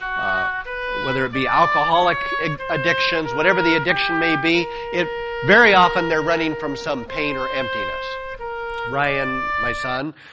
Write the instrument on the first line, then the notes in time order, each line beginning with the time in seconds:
oboe
0.00 F#4
0.65 B4
1.32 D5
1.93 C#5
2.58 C5
3.23 A#4
3.87 G4
4.53 A#4
7.08 C5
8.39 A#4
9.03 D5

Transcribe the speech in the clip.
uh, whether it be alcoholic addictions, whatever the addiction may be, it very often they're running from some pain or emptiness. Ryan, my son,